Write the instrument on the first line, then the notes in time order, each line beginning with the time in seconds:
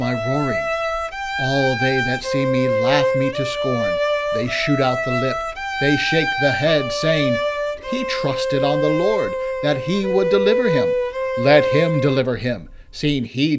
violin
0.00 E5
1.11 G5
2.22 C5
3.32 D5
4.46 E5
5.55 G5
6.66 D5
7.82 C5
10.02 B4
11.12 C5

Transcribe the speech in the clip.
my roaring? All they that see me laugh me to scorn. They shoot out the lip, they shake the head, saying, He trusted on the Lord, that he would deliver him. Let him deliver him, seeing he